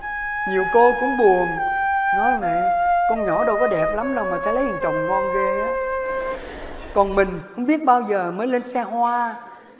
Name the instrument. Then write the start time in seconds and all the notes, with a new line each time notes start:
flute
0.00 G#5
1.58 G5
2.40 F5
3.15 D#5
4.00 C#5
4.80 C5